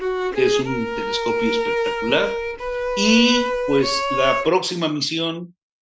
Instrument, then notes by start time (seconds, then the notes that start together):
violin
0.00 F#4
0.34 G#4
0.65 A#4
2.59 B4
3.81 C#5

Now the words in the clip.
que es un telescopio espectacular, y pues la próxima misión,